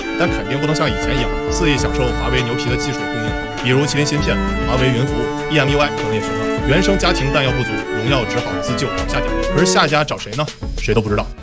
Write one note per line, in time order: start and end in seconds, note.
0.00 0.43 C#4
0.00 0.44 E4
0.00 3.73 A4
0.00 0.41 G5
0.43 1.25 D4
0.43 4.55 D4
0.43 1.66 F5
1.27 2.90 D3
1.66 4.12 F#5
2.90 3.52 D4
3.54 3.71 C#4
3.71 3.92 B3
3.71 4.53 B4
3.94 4.14 A3
4.12 4.56 G3
4.12 4.94 E5
4.53 4.95 A3
4.53 4.96 C#4
4.53 8.23 A4
4.95 6.19 D3
4.95 6.18 D4
4.95 6.20 F#5
6.18 6.59 A3
6.18 6.59 C#4
6.18 6.61 E5
6.59 7.00 D4
6.59 7.03 D4
6.59 7.03 F#5
7.02 7.22 C#4
7.02 7.21 E4
7.02 7.43 A5
7.21 7.44 A3
7.21 7.42 C#4
7.42 7.64 B3
7.42 7.63 D4
7.42 7.84 G5
7.65 7.86 C#4
7.65 7.82 E4
7.82 8.05 D4
7.82 8.02 F#4
7.82 8.66 F#5
8.02 8.22 C#4
8.02 8.23 E4
8.22 8.42 B3
8.22 8.46 D4
8.22 8.84 D5
8.47 8.64 A3
8.47 8.64 C#4
8.64 8.85 G#3
8.64 8.85 B3
8.64 9.08 E5
8.84 9.05 A#3
8.84 9.07 C#4
8.84 9.05 C#5
9.05 9.46 B3
9.05 9.26 D4
9.05 9.48 B4
9.05 9.27 D5
9.26 9.47 E4
9.26 9.89 C#5
9.48 9.90 F#3
9.48 9.89 F#4
9.48 9.89 A#4